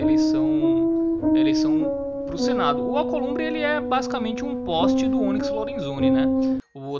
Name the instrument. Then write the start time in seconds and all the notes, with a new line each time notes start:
tuba
0.00 D#4
0.59 E4
1.22 D#4
1.79 C#4
2.38 B3
4.78 C4
5.38 C#4
5.99 C4